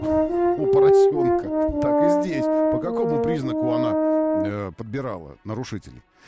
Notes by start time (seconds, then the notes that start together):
0.00 D#4
0.28 F4
0.57 G4
1.13 F4
1.43 D#4
1.71 D4
2.27 D#4
2.82 A#3
3.40 D#4